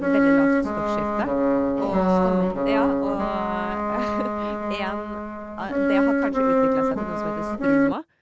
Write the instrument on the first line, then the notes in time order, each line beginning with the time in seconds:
bassoon
0.00 C#4
0.64 G#3
1.24 C#3
1.92 F#3
2.53 C#3
3.18 G#3
5.68 C#4
6.32 C4
6.95 G#3
7.58 C#4